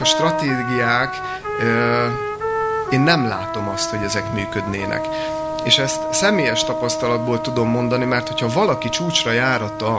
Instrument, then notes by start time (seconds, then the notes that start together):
trombone
0.00 D#4
0.47 F#4
1.43 G#4
2.39 A4
2.86 F#4
3.34 E4
4.78 D#4